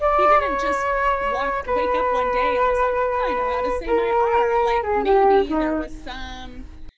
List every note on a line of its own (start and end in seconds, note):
0.00 0.40 D5
0.40 1.63 C#5
1.66 3.81 B4
3.86 4.82 A#4
4.82 5.03 G#4
5.03 5.45 G4
5.48 5.89 D#4